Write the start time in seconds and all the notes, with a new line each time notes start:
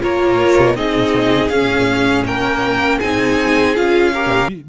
0.00 A#3 F4 A#4 C#5
0.74 C4 D#4 G#4 D#5
1.48 C#4 F5
2.24 A#3 A#4 G5
2.98 C4 D#4 G#4 G#5
3.75 C#4 F4 F5
4.13 G4 A#4